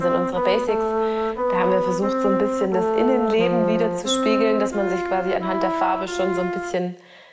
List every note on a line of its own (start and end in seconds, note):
0.00 0.33 C4
0.34 0.66 B3
0.66 1.34 A3
1.35 2.00 B3
2.00 2.68 C4
2.71 3.37 A3
3.37 4.03 F3
4.03 4.71 C4
4.71 5.38 F4
5.40 6.06 E4
6.06 6.73 F4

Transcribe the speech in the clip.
sind unsere Basics. Da haben wir versucht, so ein bisschen das Innenleben wieder zu spiegeln, dass man sich quasi anhand der Farbe schon so ein bisschen